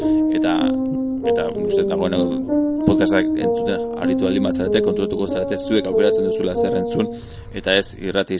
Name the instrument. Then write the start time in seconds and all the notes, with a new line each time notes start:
tuba
0.00 D#4
0.59 C4
1.23 A#3
1.54 G#3
1.69 G3
2.15 C4
2.48 D4
2.77 D#4
3.40 A#3
4.02 C4
4.63 G#3
5.27 C#4
5.89 A3
6.54 A#3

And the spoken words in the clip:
eta, eta, uste, dagoen podcastak entzuten aritu aldi mazarete, konturatuko zarete, zuek aukeratzen duzula zer entzun, eta ez irrati